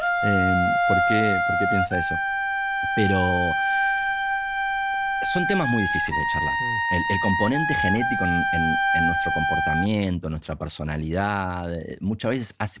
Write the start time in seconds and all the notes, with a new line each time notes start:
0.00 F5
1.89 G5
5.62 G#5
6.10 A#5
7.51 G#5
7.99 G5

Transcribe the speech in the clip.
em, por, qué, por qué piensa eso. Pero son temas muy difíciles de charlar. Mm. El, componente genético en, nuestro comportamiento, nuestra personalidad, eh, muchas veces hace.